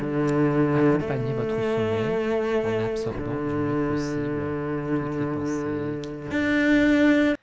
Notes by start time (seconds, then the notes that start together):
0.00 D3
1.00 A3
3.17 D3
6.31 D4